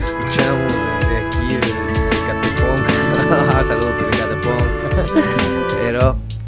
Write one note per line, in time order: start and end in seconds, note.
0.00 1.68 E3
0.00 2.52 E4
0.00 1.68 G#4
0.00 1.68 B4
1.68 2.51 A3
1.68 5.06 A4
1.68 2.52 C#5
2.51 5.05 D3
2.51 5.05 F#4
2.51 5.90 D5
5.06 5.51 G3
5.06 5.90 G4
5.06 5.90 B4
5.53 5.90 F3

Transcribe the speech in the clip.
escuchamos desde aquí del de Catepong. Saludos desde Catepong. Pero